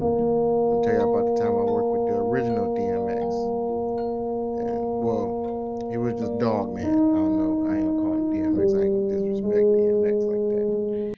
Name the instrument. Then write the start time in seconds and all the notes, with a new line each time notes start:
tuba
0.00 A#3
6.82 D#4
8.56 G3
9.42 G#3